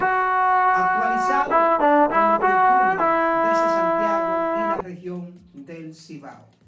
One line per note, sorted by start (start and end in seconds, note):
0.00 1.47 F#4
1.50 1.79 E4
1.79 2.09 D4
2.10 2.40 E4
2.41 2.98 F#4
2.98 4.78 E4